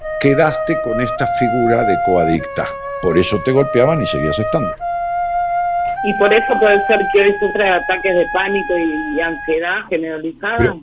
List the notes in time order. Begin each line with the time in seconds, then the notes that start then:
0.00 D#5
1.16 F5
2.37 C#5
3.55 D#5
4.79 F5
5.95 G5
7.16 G#5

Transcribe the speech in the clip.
quedaste con esta figura de coadicta. Por eso te golpeaban y seguías estando. Y por eso puede ser que hoy sufra ataques de pánico y, ansiedad generalizada.